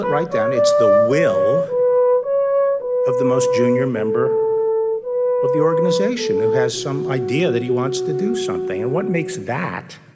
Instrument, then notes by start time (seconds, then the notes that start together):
horn
0.01 B4
0.30 C#5
0.54 D5
1.09 C#5
1.67 B4
2.23 C#5
2.80 B4
3.93 A4
5.03 B4
6.16 A4
6.74 F#4